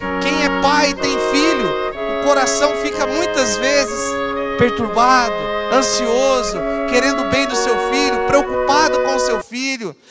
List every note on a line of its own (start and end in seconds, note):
0.00 0.98 F#3
0.00 0.96 C#4
0.00 0.96 A#4
0.00 0.96 C#5
0.96 1.93 D#3
0.96 1.92 F#4
0.96 1.91 C5
0.96 1.94 D#5
1.91 2.90 C#3
1.91 7.49 G#4
1.91 2.88 C#5
1.91 2.91 E5
2.91 3.89 G#2
2.91 3.86 C5
2.91 3.88 D#5
3.86 4.86 C#3
3.86 4.35 C#5
3.86 4.85 C#5
4.35 4.82 D#5
4.82 6.52 G#3
4.82 6.51 C5
4.82 6.53 D#5
6.52 7.49 C#4
6.52 8.47 C#5
6.52 7.49 E5
7.49 8.44 A#3
7.49 9.42 F#4
7.49 8.46 F#5
8.44 9.41 B3
8.44 9.42 B4
8.44 9.42 D#5